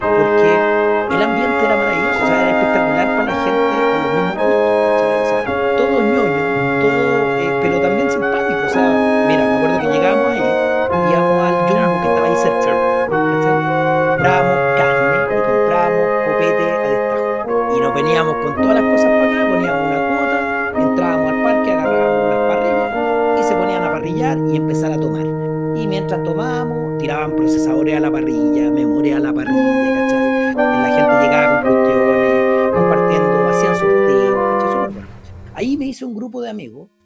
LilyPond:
<<
  \new Staff \with { instrumentName = "trumpet" } { \time 4/4 \tempo 4 = 55 c''4 f''2 g''4 | gis''4 f''2~ f''8 fis''8 | gis''4 fis''4 gis''2 | fis''4 f''4 dis''2 |
cis''4 dis''4 f''4 dis''4 | f''2 g''2~ | g''2. gis''4 | g''8 f''8 dis''4 d''2 | }
  \new Staff \with { instrumentName = "horn" } { \time 4/4 gis'2. ais'4 | c''4 gis'2.~ | gis'4 cis''8 c''4. cis''8 c''8 | ais'8 c''8 cis''4 c''2 |
ais'4 gis'2. | c''4 ais'2.~ | ais'2. c''4 | d''4 c''2 b'4 | }
  \new Staff \with { instrumentName = "trombone" } { \time 4/4 dis'4 cis'4 dis'4 cis'4 | dis'4 cis'2. | dis'4 cis'8 dis'8 f'2 | fis'4 gis'2. |
f'4 dis'4 cis'4 dis'4~ | dis'4 d'4 dis'2~ | dis'1 | d'4 g'4 gis'4 g'8 f'8 | }
  \new Staff \with { instrumentName = "tuba" } { \time 4/4 gis4 cis'4 c'4 ais4 | gis4 cis'4 cis4 cis'4 | c'4 ais4 f4 ais4 | dis4 cis4 gis2 |
ais4 c'4 cis'4 c'4 | gis4 ais4 dis2~ | dis4 dis'4 d'4 c'4 | b4 c'4 f4 g4 | }
>>